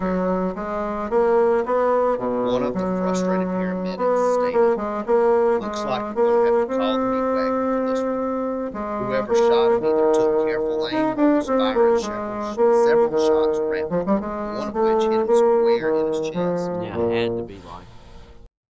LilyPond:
\new Staff \with { instrumentName = "bassoon" } { \time 4/4 \tempo 4 = 110 fis4 gis4 ais4 b4 | b,4 fis2~ fis16 b8.~ | b16 ais8 gis8 ais4 gis4 ais8.~ | ais16 c'2.~ c'8. |
gis4 ais4 dis2 | dis'8 d'8 c'8 ais8 gis4 ais4 | dis4. f16 g16 gis4 a4 | ais4 dis4 f4 ais,4 | }